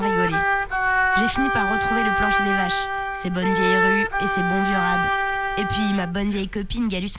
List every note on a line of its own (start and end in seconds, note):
0.00 0.31 A4
0.31 0.65 G4
0.70 1.33 F#4
1.33 3.37 G4
3.41 4.09 A4
4.11 6.15 G4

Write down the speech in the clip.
rigolé. J'ai fini par retrouver le plancher des vaches, ces bonnes vieilles rues et ces bons vieux rades. Et puis ma bonne vieille copine Galus